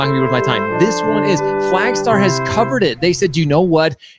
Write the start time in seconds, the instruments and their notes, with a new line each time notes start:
0.00 tuba A3, trombone E4, horn A4, trumpet C5
0.35 tuba G3
0.69 tuba F3, trombone D4
1.05 tuba D3
1.36 tuba G3, horn G4, trumpet B4
2.07 tuba C3, trombone E4, trumpet C5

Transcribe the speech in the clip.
going to be worth my time. This one is. Flagstar has covered it. They said, you know what?